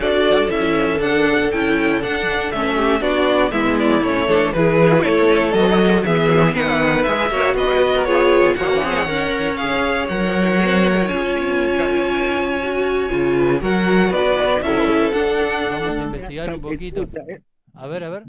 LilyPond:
<<
  \new Staff \with { instrumentName = "violin" } { \time 4/4 \tempo 4 = 119 d''4 e''4 fis''4 g''4 | fis''4 e''4 d''4 e''8 d''8 | cis''4 b'4 cis''4 dis''4 | e''4 fis''4 e''4 dis''4 |
cis''4 fis''2 f''4 | fis''2 gis''2~ | gis''2. fis''4 | d''4 e''4 fis''2 | }
  \new Staff \with { instrumentName = "violin" } { \time 4/4 a'1~ | a'4. g'8 fis'4 e'4~ | e'8 a'8 gis'4 a'2 | gis'4 b'4. cis''8 b'8. ais'16 |
gis'4 cis''2.~ | cis''1~ | cis''2~ cis''8 b'8 ais'4 | b'4 a'2. | }
  \new Staff \with { instrumentName = "viola" } { \time 4/4 fis'4 e'4 d'4 e'4 | d'4 cis'4 d'4 b4 | cis'8 d'8 e'2 fis'4 | b2 gis'8 fis'4. |
f'4 fis'8 gis'8 ais'4 gis'4 | ais'2 f'2~ | f'4 fis'4 f'4 fis'4~ | fis'4 e'4 d'2 | }
  \new Staff \with { instrumentName = "cello" } { \time 4/4 d'4 cis'4 d'4 cis'4 | d'4 a4 b4 gis4 | a4 e4 a4 fis4 | e4 dis4 gis8 ais8 b4~ |
b4 ais8 c'8 cis'2 | fis2 cis'2~ | cis'2 cis4 fis4 | b4 cis'4 d'2 | }
>>